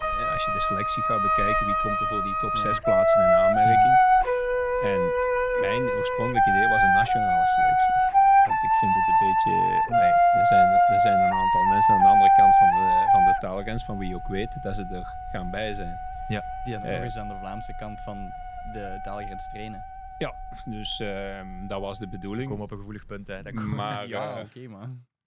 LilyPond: \new Staff \with { instrumentName = "flute" } { \time 4/4 \tempo 4 = 85 dis''1 | e''4 fis''4 b'2~ | b'4 g''4 fis''4. g''8 | a''2 f''2 |
ais''8 a''8 g''4 a''8 g''8 fis''4~ | fis''1~ | fis''1~ | fis''1 | }